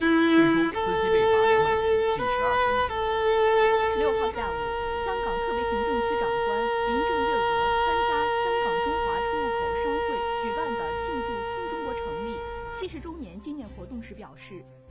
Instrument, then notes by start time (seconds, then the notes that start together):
violin
0.00 E4
0.74 A4
2.18 B4
2.89 A4
4.34 A#4